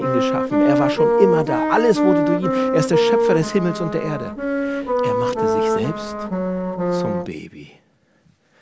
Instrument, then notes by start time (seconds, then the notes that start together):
bassoon
0.00 C4
0.49 D4
0.95 A#3
1.45 D#4
1.94 D4
2.41 C4
2.91 A#3
3.39 G#3
4.36 C#4
4.86 B3
5.34 A3
5.81 G#3
6.29 F#3
6.76 F3